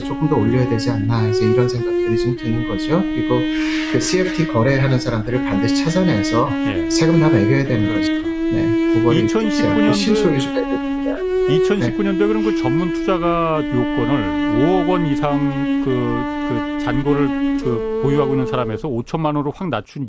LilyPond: \new Staff \with { instrumentName = "viola" } { \time 4/4 \tempo 4 = 102 cis'2 fis'4 f'4 | dis'1~ | dis'4 cis'4 dis'4 cis'8 e'8~ | e'4 dis'4 e'2 |
d'4 cis'2 fis'4 | e'2. d'4~ | d'2 cis'4 d'4~ | d'4 cis'4 a2 | }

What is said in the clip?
조금 더 올려야 되지 않나 이제 이런 생각들이 좀 드는 거죠. 그리고 그 CFT 거래하는 사람들을 반드시 찾아내서 예. 세금 다 매겨야 되는 그러니까. 거죠. 네, 그거를 2019년도 2019년도에 그럼 그 전문 투자가 요건을 5억 원 이상 그, 그 잔고를 그 보유하고 있는 사람에서 5천만 원으로 확 낮춘